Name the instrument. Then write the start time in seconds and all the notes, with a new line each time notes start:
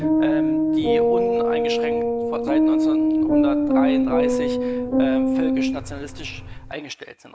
tuba
0.00 D#4
0.84 A#3
2.46 D#4
3.29 D4
3.67 C4
4.09 B3
4.91 C4